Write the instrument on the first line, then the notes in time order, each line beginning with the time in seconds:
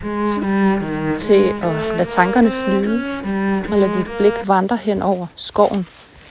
cello
0.02 G#3
0.42 G3
0.80 D#3
1.22 G#3
1.64 A3
2.03 A#3
2.43 C4
2.85 C#4
3.23 G3
3.66 G#3
4.06 A#3